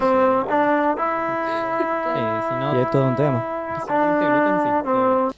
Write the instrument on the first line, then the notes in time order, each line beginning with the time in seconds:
trombone
0.00 C4
0.49 D4
0.97 E4
3.88 D4
4.84 C4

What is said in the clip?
Se- Claro. eh, si, no Y es todo un tema. si no comiste gluten, sí, todo bien.